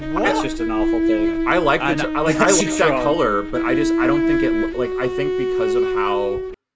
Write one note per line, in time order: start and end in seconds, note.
0.00 0.58 D#4
0.58 1.76 E4
1.76 3.53 D#4
3.53 4.72 E4
4.72 6.50 F#4